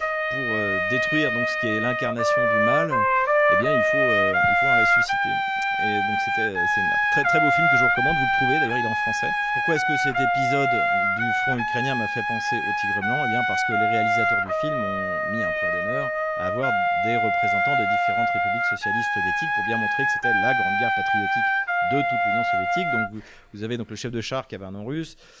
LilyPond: \new Staff \with { instrumentName = "trumpet" } { \time 4/4 \tempo 4 = 83 dis''2. d''4 | c''8 d''8 dis''4 f''4 g''4~ | g''4 gis''4 f''4 g''4 | gis''4. fis''8 f''4. fis''8 |
gis''2 fis''4 f''4 | dis''2. f''4~ | f''2 gis''2 | g''2 f''2 | }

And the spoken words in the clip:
pour euh, détruire donc ce qui est l'incarnation du mal, eh bien, il faut, euh, il faut un ressusciter. Et donc, c'était, c'est un très, très beau film que je vous recommande. Vous le trouvez, d'ailleurs, il est en français. Pourquoi est-ce que cet épisode du front ukrainien m'a fait penser au Tigre Blanc? Eh bien, parce que les réalisateurs du film ont mis un point d'honneur à avoir des représentants des différentes républiques socialistes soviétiques pour bien montrer que c'était la grande guerre patriotique de toute l'Union soviétique. Donc, vous, vous avez donc le chef de char qui avait un nom russe.